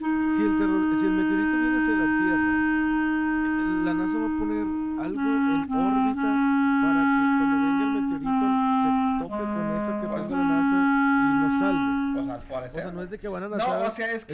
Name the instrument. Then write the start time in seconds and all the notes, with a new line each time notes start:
clarinet
0.00 D#4
5.13 C#4
5.67 C4
6.14 C#4
8.21 C4
9.27 G#3
10.29 C#4